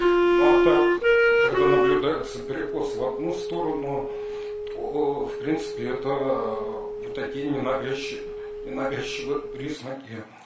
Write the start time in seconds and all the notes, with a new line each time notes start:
0.00 F4
1.01 A#4
1.51 F#4
2.01 G#4